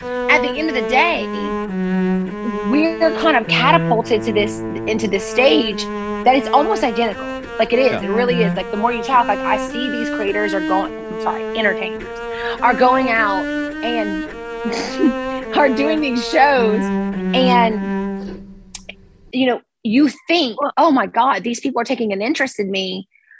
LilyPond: \new Staff \with { instrumentName = "cello" } { \time 4/4 \tempo 4 = 105 b4 a4 gis4 fis4 | gis4 a4 e4 a,4~ | a,4 a4 gis4 a4 | ais8 c'8 ais8 a8 g8 f8 ais4 |
c'4 d'4 dis'4 a4~ | a4 ais4 c'4 d'4 | dis'4 ais4 c'4 a4 | ais4 g4 fis4 g4 | }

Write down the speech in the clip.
at the end of the day, we're kind of catapulted to this into this stage that it's almost identical. Like it is, Yeah. it really is. Like the more you talk, like I see these creators are going. I'm sorry, entertainers are going out and are doing these shows, and you know, you think, oh my God, these people are taking an interest in me.